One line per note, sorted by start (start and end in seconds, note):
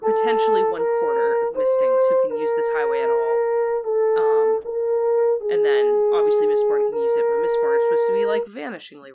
0.01 0.76 A4
0.76 1.53 A#4
1.55 2.30 C5
2.30 3.84 A#4
3.84 4.60 A4
4.64 5.40 A#4
5.40 6.92 G#4
6.92 8.46 A#4